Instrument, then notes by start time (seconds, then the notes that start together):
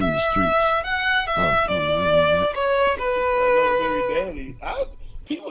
violin
0.00 E5
0.83 F#5
1.26 E5
1.68 D5
2.54 C#5
2.98 B4